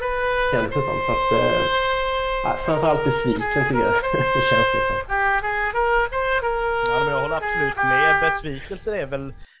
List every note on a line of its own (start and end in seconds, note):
0.00 0.67 B4
0.71 2.73 C5
2.73 3.39 A#4
3.39 3.72 G#4
3.73 4.02 A#4
4.02 5.03 C5
5.08 5.42 G4
5.42 5.73 G#4
5.73 6.07 A#4
6.11 6.42 C5
6.42 7.41 A#4
7.41 7.74 G#4
7.76 8.43 G4